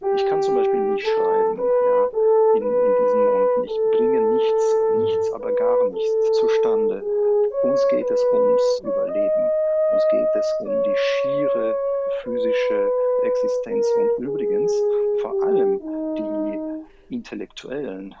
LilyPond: \new Staff \with { instrumentName = "horn" } { \time 4/4 \tempo 4 = 114 g'2 a'4 b'4 | a'4 b'2 a'4~ | a'2~ a'16 b'4 a'8.~ | a'4~ a'16 gis'4 cis''4 b'8.~ |
b'8. cis''8 dis''2~ dis''8.~ | dis''16 cis''2. b'8.~ | b'2 ais'4 gis'4~ | gis'4 g'4 dis'2 | }